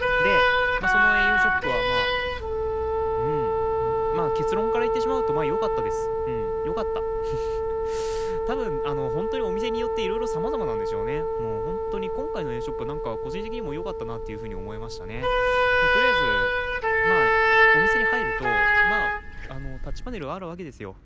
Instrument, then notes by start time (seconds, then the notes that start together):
oboe
0.00 B4
0.81 F#4
1.62 B4
2.40 A4
15.21 B4
16.82 A4
18.43 G#4